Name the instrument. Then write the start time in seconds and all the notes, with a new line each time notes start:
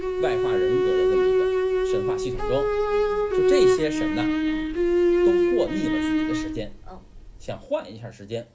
viola
0.00 F#4
2.38 G#4
3.31 F#4
3.78 D#4
4.74 F4
5.66 D#4